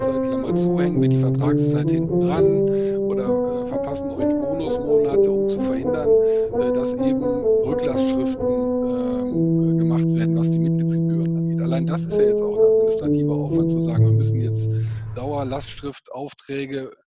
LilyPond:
\new Staff \with { instrumentName = "tuba" } { \time 4/4 \tempo 4 = 129 c'4 f4 c4 d4 | e8 f8 g2 b4 | cis'4 d'8 cis'8 b8 a8 g4 | c'8 b8 a4 b4 c'8 b8 |
a8 b8 c'4 b2 | e1~ | e2 gis4 a4 | d4 e4 a,2 | }